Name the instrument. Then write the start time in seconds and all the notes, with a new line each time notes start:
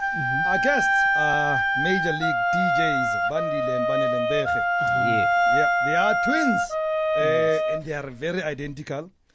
clarinet
0.00 G5
2.20 F5
3.33 D#5
4.44 F5
6.69 D#5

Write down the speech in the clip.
Mm-hmm. Our guests are Major League DJs Bandile and Banele Mbeche. Yeah. Yeah, they are twins, uh, and they are very identical.